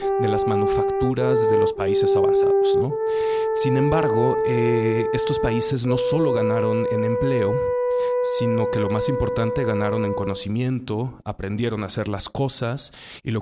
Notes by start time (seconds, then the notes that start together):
0.00 G4
1.17 A4
1.76 G4
2.88 A4
5.85 B4